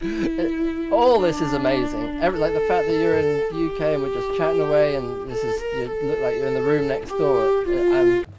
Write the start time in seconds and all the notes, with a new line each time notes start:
0.01 E4
1.16 D4
2.33 A4
3.51 G4
5.30 A4
5.59 A#4
5.85 A4
7.09 G4
7.65 F4